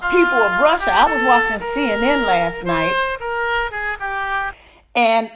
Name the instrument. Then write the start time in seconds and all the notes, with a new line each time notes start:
oboe
0.01 F4
0.79 G4
1.05 A4
1.60 A#4
2.65 C5
3.20 A#4
3.71 G#4
3.99 G4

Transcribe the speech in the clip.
people of Russia. I was watching CNN last night, and